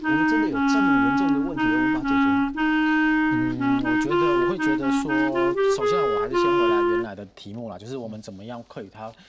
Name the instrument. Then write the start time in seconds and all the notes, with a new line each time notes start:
clarinet
0.00 D#4
0.50 C#4
1.54 D#4
2.00 C#4
2.54 D#4
3.56 C#4
3.81 D#4
4.07 F4
4.55 D#4
4.78 C#4
5.05 D#4
5.31 F4
5.54 G4
5.78 G#4
6.30 F4